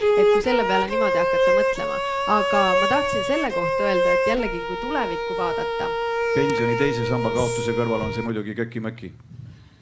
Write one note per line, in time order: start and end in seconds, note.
0.00 0.43 G#4
0.44 0.87 A#4
0.89 1.75 C5
1.75 3.49 C#5
3.49 4.36 C5
4.37 8.28 A#4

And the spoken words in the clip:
et kui selle peale niimoodi hakata mõtlema, aga ma tahtsin selle kohta öelda, et jällegi, kui tulevikku vaadata. pensioni teise samba kaotuse kõrval on see muidugi köki-möki